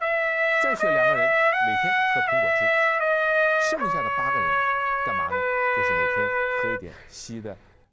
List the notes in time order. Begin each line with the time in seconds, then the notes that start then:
0.00 E5
0.79 D#5
1.14 E5
1.52 F#5
2.27 E5
3.00 D#5
3.79 C#5
5.30 B4